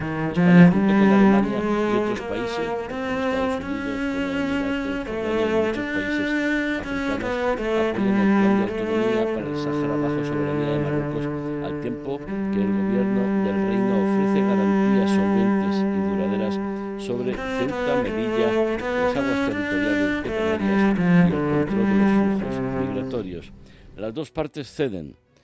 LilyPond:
\new Staff \with { instrumentName = "cello" } { \time 4/4 \tempo 4 = 83 dis8 f8 g4 gis4 ais4 | c'4 cis'2 a4 | d'4. cis'8 b8 a8 g4 | a4 d2.~ |
d4 g2.~ | g1 | c'8 b8 a4 b8 cis'8 d'4 | a8 g8 f8 d8 g4 c4 | }